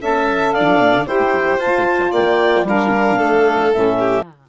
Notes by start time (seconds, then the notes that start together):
0.00 C#4 A4 E5 A5
0.51 D4 D5 F5
1.06 E4 G4 C5 G5
1.58 F4 A5
2.11 A#3 D5 G5
2.63 G3 D4 A#4 F5
3.18 A3 A4
3.73 A2 C#4 E5
3.99 G4